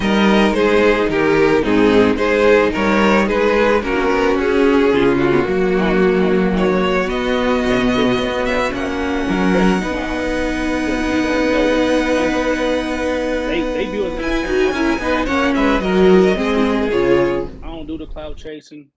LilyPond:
<<
  \new Staff \with { instrumentName = "violin" } { \time 4/4 \tempo 4 = 110 dis''4 c''4 ais'4 gis'4 | c''4 cis''4 b'4 ais'4 | gis'4. fis'2~ fis'8 | cis''4 dis''2~ dis''8 e''8 |
fis''1~ | fis''1~ | fis''2 gis''2 | fis''8 e''8 dis''2 cis''4 | }
  \new Staff \with { instrumentName = "violin" } { \time 4/4 ais'4 gis'4 g'4 dis'4 | gis'4 ais'4 gis'4 fis'4~ | fis'4 f'4 fis'2~ | fis'1~ |
fis'4 ais'4 b'2~ | b'1~ | b'2. ais'8 b'8 | cis''8 b'8 ais'4 gis'2 | }
  \new Staff \with { instrumentName = "viola" } { \time 4/4 dis'2. c'4 | dis'2. cis'4~ | cis'4.~ cis'16 b16 ais2~ | ais4 b2. |
cis'2 dis'2~ | dis'1~ | dis'2 e'8 fis'8 e'8 dis'8 | cis'4 fis'4 c'4 f'4 | }
  \new Staff \with { instrumentName = "cello" } { \time 4/4 g4 gis4 dis4 gis,4 | gis4 g4 gis4 ais8 b8 | cis'4 cis4 fis2~ | fis4 b4 b,4 b4 |
ais4 fis4 b2~ | b1~ | b2 e'8 dis'8 cis'8 b8 | ais8 gis8 fis4 gis4 cis4 | }
>>